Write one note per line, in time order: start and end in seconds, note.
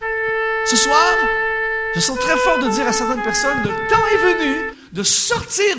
0.01 2.11 A4
2.14 2.65 B4
2.65 3.15 A4
3.15 3.67 G#4
3.67 4.72 A4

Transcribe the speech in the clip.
Ce soir, je sens très fort de dire à certaines personnes, le temps est venu de sortir